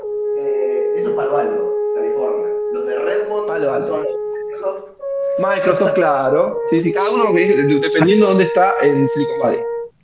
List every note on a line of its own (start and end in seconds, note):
0.00 4.95 G#4
4.99 6.23 C#5
6.25 6.51 C5
6.51 6.82 A#4
6.82 8.04 G#4
8.04 9.90 A#4